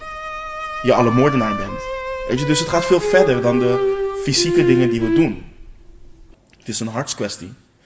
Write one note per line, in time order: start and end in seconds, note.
0.00 0.99 D#5
0.99 1.65 D5
1.67 2.33 C5
2.35 2.69 B4
2.69 2.98 C5
2.98 3.31 G#4
3.31 4.31 G4
4.35 4.99 F4
4.99 5.33 E4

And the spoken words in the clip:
je alle moordenaar bent. Weet je, dus het gaat veel verder dan de fysieke dingen die we doen. Het is een hartskwestie.